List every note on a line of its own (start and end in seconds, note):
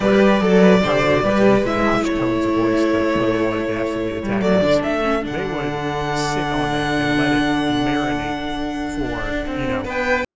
0.00 0.40 G3
0.00 0.40 G4
0.00 0.42 B4
0.00 1.63 D5
0.40 0.82 F#3
0.40 0.81 A4
0.40 0.60 A4
0.60 0.81 B4
0.82 1.23 D3
0.82 1.04 G4
0.82 1.23 C5
1.04 1.24 F#4
1.23 1.62 G3
1.23 1.65 G4
1.23 2.04 B4
1.62 2.03 G#3
1.62 4.39 E4
1.62 2.04 E5
2.04 4.22 A3
2.04 9.84 A4
2.04 4.40 C#5
4.22 4.42 G3
4.39 4.61 F#3
4.39 4.60 A3
4.39 4.82 D5
4.61 4.82 D3
4.61 5.02 D4
4.82 5.25 A3
4.82 5.23 E5
5.02 5.22 C#4
5.22 9.04 D3
5.22 10.25 D4
5.22 9.87 F#5
9.04 9.45 D4
9.46 9.85 C4
9.84 10.25 B3
9.84 10.25 B4
9.84 10.25 G5